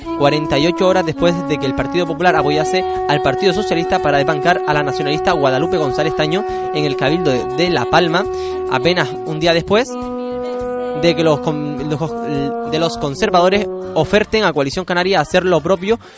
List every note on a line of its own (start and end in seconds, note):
0.00 1.09 E4
1.10 2.19 C#4
2.20 9.82 F#4
9.82 12.00 B3
12.01 13.08 A#3
13.08 14.17 F#3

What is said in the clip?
48 horas después de que el Partido Popular apoyase al Partido Socialista para desbancar a la nacionalista Guadalupe González Taño en el Cabildo de, La Palma. Apenas un día después, de que los- de los conservadores oferten a Coalición Canaria hacer lo propio